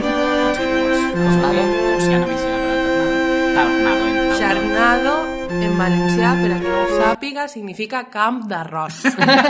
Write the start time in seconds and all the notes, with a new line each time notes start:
0.00 B3 D4 D5 G5
0.57 C4 E4 C5
1.13 F3 F4 A5
1.43 G3
1.72 A3
1.97 F3
2.25 C4 E4 G5
5.48 F3 F4 A5
6.61 A#3 A#4 C#5
6.87 G#3 G#4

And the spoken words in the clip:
com se diu? Tornado? O sigui, no m'hi sé la paraula tornado. Tornado en taurons. Charnado, en valencià, per a qui no ho sàpiga, significa camp d'arròs.